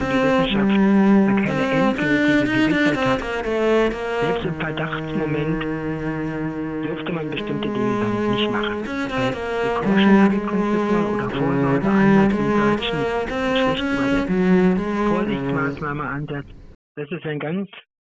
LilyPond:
\new Staff \with { instrumentName = "cello" } { \time 4/4 \tempo 4 = 122 c'4 g2 c'4 | d'4 dis'8 d'8 c'8 ais8 a4 | ais4 dis2.~ | dis2. gis4~ |
gis2 cis'8 c'8 ais4 | g4 gis2 cis4 | g4 gis4 ais4 c'4 | cis'4 fis4 gis4 cis4 | }